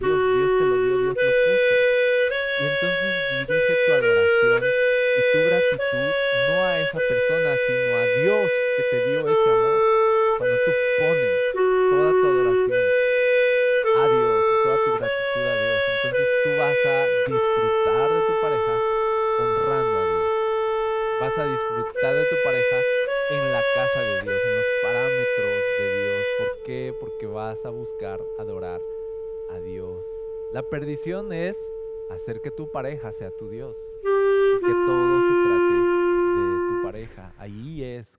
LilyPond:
\new Staff \with { instrumentName = "clarinet" } { \time 4/4 \tempo 4 = 52 fis'4 b'4 cis''4 b'8 ais'8 | b'4 cis''4 b'2 | a'4 b'4 fis'4 b'4 | a'4 cis''4 b'4 a'4~ |
a'2. b'4 | cis''4 b'2 a'4~ | a'1~ | a'4. g'8 f'2 | }